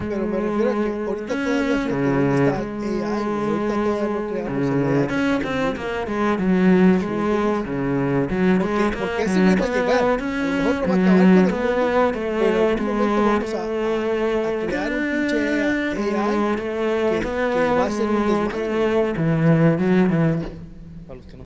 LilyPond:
\new Staff \with { instrumentName = "cello" } { \time 4/4 \tempo 4 = 94 gis2 cis'4 cis4 | gis2. cis4 | cis'8 c'8 ais8 gis8 fis4 gis4 | cis4 fis8 gis8 ais8 fis8 b4 |
cis'4 fis4 b4 a4 | gis4 a2 d'4~ | d'4 gis4 a4 b4 | gis4 a4 e4 fis8 e8 | }